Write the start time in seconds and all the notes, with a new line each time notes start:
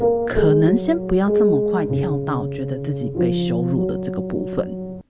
0.00 A#3
0.34 G#3
0.65 F#3
1.26 G#3
1.89 C#3
3.17 F3
3.76 F#3